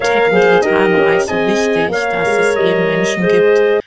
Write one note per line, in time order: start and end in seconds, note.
0.00 0.61 A#3
0.00 0.32 A#4
0.00 0.32 C#5
0.00 0.61 F5
0.32 0.62 G#4
0.32 0.64 C5
0.61 0.93 D#4
0.61 1.26 G4
0.61 1.27 A#4
0.61 1.25 D#5
0.96 1.28 C#4
1.26 1.88 C4
1.26 1.90 G#4
1.26 1.90 D#5
1.26 1.90 G#5
1.88 2.20 A#3
1.88 3.19 A#4
1.88 3.19 C#5
1.88 2.55 F5
2.25 2.55 G#3
2.55 3.19 G3
2.55 3.80 D#5
3.19 3.80 G#3
3.19 3.80 G#4
3.19 3.80 C5